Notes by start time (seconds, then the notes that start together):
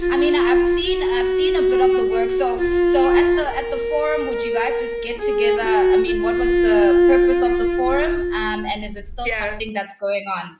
0.00 F4
0.84 F#4
2.58 F4
3.47 A#4
5.18 G#4
5.63 F#4
6.06 F4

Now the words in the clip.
I mean i've seen i've seen a bit of the work. So so at the at the forum would you guys just get together? I mean what was the purpose of the forum? Um and is it still yeah. something that's going on?